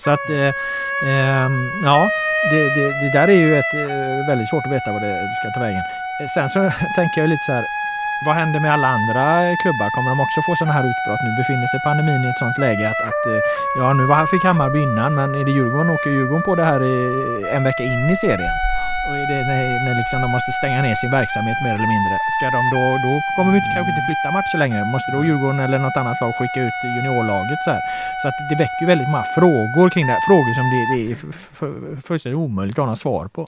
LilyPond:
\new Staff \with { instrumentName = "trumpet" } { \time 4/4 \tempo 4 = 62 cis''2 dis''4 e''4 | fis''2. gis''4~ | gis''4 a''2 fis''4~ | fis''4 e''8 d''8 cis''4 d''4~ |
d''2 e''4 fis''4~ | fis''2 g''8 a''4 g''8~ | g''4. fis''2~ fis''8~ | fis''2. a''4 | }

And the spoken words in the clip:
Så att, eh, ehm, ja, det, det, det där är ju ett, eh, väldigt svårt att veta vad det ska ta vägen. Eh, Sen så tänker jag lite så här, vad händer med alla andra klubbar? Kommer de också få sådana här utbrott? Nu befinner sig pandemin i ett sådant läge att, att eh, ja, nu var fick Hammarby innan, men är det Djurgården, åker Djurgården på det här i, en vecka in i serien? Och är det när, när liksom de måste stänga ner sin verksamhet mer eller mindre, ska de då, då kommer vi inte, kanske inte flytta matcher längre. Måste då Djurgården eller något annat lag skicka ut juniorlaget så här? Så att det väcker väldigt många frågor kring det här. Frågor som det, det är fullständigt omöjligt att ha svar på.